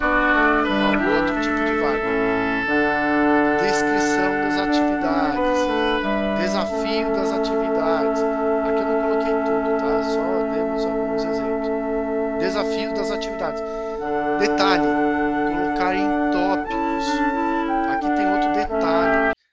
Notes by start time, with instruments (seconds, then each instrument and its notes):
0.00 bassoon B3, clarinet D4, oboe F#4, flute D5
0.34 bassoon A3
0.63 bassoon G3, oboe B4, flute E5
0.98 bassoon E3, oboe G4
1.33 bassoon A3, oboe A4
2.00 bassoon A2, clarinet C#4
2.65 bassoon D3, clarinet D4, flute F#5
4.66 bassoon D4
4.99 bassoon C#4
5.34 bassoon B3, oboe B4
5.66 bassoon A3
6.01 bassoon G3, flute E5
6.67 bassoon A3, clarinet C#4, oboe A4
13.98 bassoon D3, clarinet D4, flute F#5
15.96 bassoon D4
16.64 bassoon C#4, clarinet E4, flute A5
17.03 clarinet D4
17.32 clarinet E4
17.67 flute G5
18.00 bassoon D4, clarinet D4, flute F#5
18.67 bassoon A3, clarinet C#4, flute E5
19.01 oboe G4